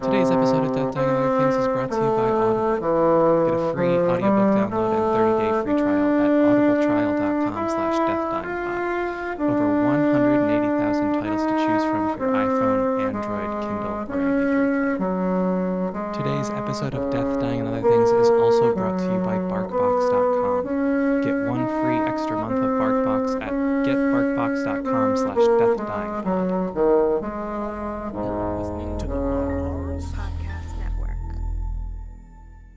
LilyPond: \new Staff \with { instrumentName = "bassoon" } { \time 4/4 \tempo 4 = 64 c4 c'4 a4 e4 | f8 g8 a4 d'2 | e'4 f'4 d'2 | dis'4 c'4 gis4 cis'4 |
fis4 gis4 cis4 ais4 | fis4 b4 cis'4 dis'4 | c'4 cis'4. c'8 ais8 gis8 | fis8 dis8 gis4 gis,4 cis4 | }